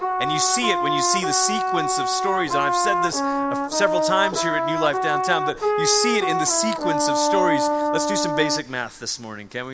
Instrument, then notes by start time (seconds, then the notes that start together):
trombone
0.00 F#4
0.61 F4
1.22 F#4
2.49 F4
3.12 C#4
3.71 D#4
4.34 E4
4.92 F#4
5.61 G#4
6.21 F#4
6.48 E4
6.79 D4